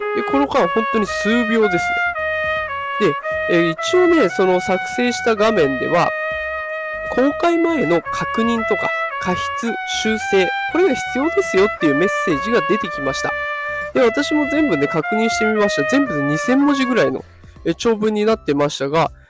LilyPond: \new Staff \with { instrumentName = "trumpet" } { \time 4/4 \tempo 4 = 112 gis'4 cis''4 dis''4 f''4 | dis''4 cis''4 dis''4 e''4 | fis''2 dis''2~ | dis''2 e''4 cis''4 |
e''4 cis''4 fis''4 g''4 | fis''4 e''4 d''4 cis''4 | d''2 e''2 | f''4 dis''4 d''4 cis''4 | }